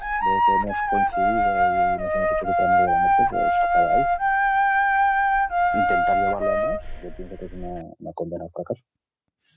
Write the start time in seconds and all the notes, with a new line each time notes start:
0.00 G#5
0.20 A#5
0.68 G#5
0.88 G5
1.11 F5
1.98 D#5
2.43 F5
2.86 G5
3.31 F5
4.18 G5
5.49 F5
6.37 D#5